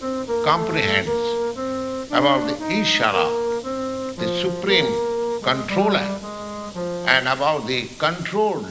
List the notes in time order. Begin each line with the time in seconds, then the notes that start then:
0.00 C4
0.26 A#3
0.52 A3
1.05 A#3
1.54 C4
2.10 D4
2.59 D#4
3.12 A#3
3.62 C4
4.16 F3
4.67 A#3
5.41 G#3
5.68 G3
6.21 G#3
6.74 F3